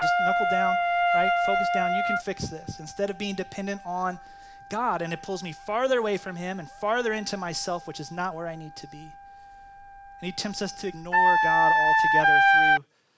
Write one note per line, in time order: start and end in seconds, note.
0.00 2.21 F5
2.21 11.10 G5
11.12 12.22 A5
12.22 12.77 G5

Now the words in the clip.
Just knuckle down, right? Focus down. You can fix this. Instead of being dependent on God, and it pulls me farther away from Him and farther into myself, which is not where I need to be. And He tempts us to ignore God altogether through